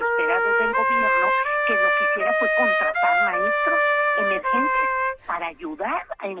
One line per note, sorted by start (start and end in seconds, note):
0.00 0.73 A#4
0.73 1.44 C5
1.44 2.18 D5
2.19 2.93 D#5
2.94 3.31 F5
3.32 4.43 D5
4.43 5.17 C5